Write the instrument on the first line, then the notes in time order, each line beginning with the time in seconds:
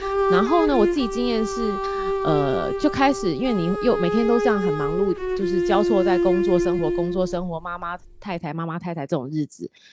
viola
0.00 G4
0.46 G#4
0.72 F4
0.99 G4
3.44 G#4
5.17 F#4
5.40 F4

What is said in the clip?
然后呢，我自己经验是，呃，就开始因为你又每天都这样很忙碌，就是交错在工作生活、工作生活、妈妈太太、妈妈太太这种日子，